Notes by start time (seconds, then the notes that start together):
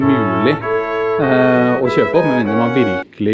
0.00 A2 C#4 E4 A4
0.60 A3 E4 A4 C#5
1.21 G#3 F#4 D#5
1.53 F#3
1.83 G#3 E4 B4 E5
2.13 D#4 G#5
2.41 A#3 C#4 C#5 F#5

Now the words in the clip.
mulig å kjøpe opp, med mindre man virkelig